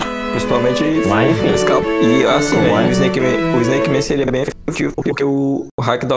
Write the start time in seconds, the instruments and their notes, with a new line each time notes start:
0.00 cello G#3, viola B3, violin B4 E5
0.47 violin D5
0.93 cello A3, viola E4, violin A4 C#5
1.36 cello F#3, viola F#4, violin D5
1.59 cello D3
1.82 cello A3, viola E4, violin C#5
2.25 cello D3, viola D4, violin F#5
2.49 cello E3
2.72 cello F#3, violin D5
2.94 viola F#4
3.17 cello G#3, viola E4, violin B4 E5
3.40 cello E3
3.62 cello A3, violin C#5
3.86 violin A4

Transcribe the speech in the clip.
Principalmente Mas enfim. E assim, né? é? E o Snake Man, o Snake Man seria bem efetivo porque o, o hack da